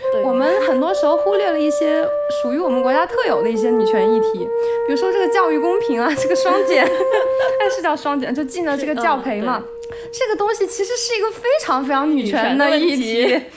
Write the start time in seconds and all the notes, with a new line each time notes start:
0.00 C5
0.88 D5
2.61 C5
3.09 A#4
3.53 A4
4.36 A#4
6.14 C5
7.85 A#4